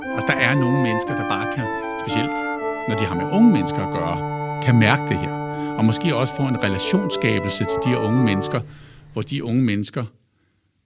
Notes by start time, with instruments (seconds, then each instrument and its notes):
0.00 tuba C4, saxophone E4 C5, trumpet G5
0.53 saxophone F4, tuba F4, trumpet A5
1.04 tuba D4, saxophone D5, trumpet G5
1.56 tuba C#4, saxophone E4 A4, trumpet A5
1.82 trumpet G5
2.07 saxophone D4, tuba D4, trumpet F5
2.57 tuba A3, trumpet E5
2.87 saxophone C#4
3.10 tuba D3, saxophone D4, trumpet F#5
5.53 tuba D4
6.30 tuba C#4
6.55 tuba B3, saxophone B4
6.82 tuba A3
7.08 tuba G3, trumpet E5
7.58 tuba A3, saxophone C#4 A4
7.84 trumpet D5
8.10 tuba D3, saxophone F#4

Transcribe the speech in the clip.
Altså, der er nogle mennesker, der bare kan, specielt når de har med unge mennesker at gøre, kan mærke det her. Og måske også få en relationsskabelse til de her unge mennesker, hvor de unge mennesker